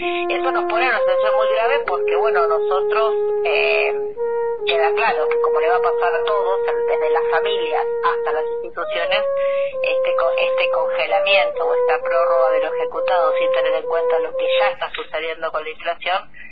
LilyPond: \new Staff \with { instrumentName = "horn" } { \time 4/4 \tempo 4 = 130 f'2 c''4. ais'8 | gis'1~ | gis'4 ais'4 gis'4 ais'4~ | ais'1~ |
ais'2. dis''8 cis''8~ | cis''4 c''2. | d''4 b'4 c''4. b'8 | c''2 b'4 c''4 | }